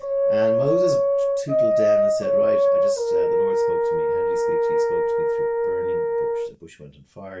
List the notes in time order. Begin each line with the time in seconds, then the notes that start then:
0.00 C#5
1.48 D#5
2.22 C#5
2.96 A#4